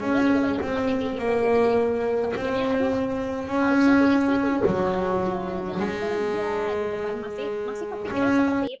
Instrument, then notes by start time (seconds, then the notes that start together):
double bass
0.00 C#4
0.61 C4
1.18 A#3
2.36 C4
3.47 C#4
4.66 F#3
5.79 G#3
8.11 C#4